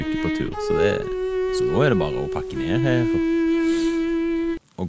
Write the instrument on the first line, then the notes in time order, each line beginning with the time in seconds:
viola
0.00 D#4
0.53 G#4
1.02 F#4
2.54 E4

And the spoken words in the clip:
uke på tur, så det Så nå er det bare å pakke ned her og, og